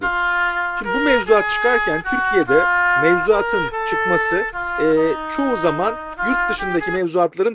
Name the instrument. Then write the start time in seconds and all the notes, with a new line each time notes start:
oboe
0.01 F4
0.84 A#4
1.26 G#4
2.04 F#4
2.46 F4
3.30 A#4
3.71 A4
4.52 F4
4.95 D#4
6.16 F4
6.58 G4
6.79 G#4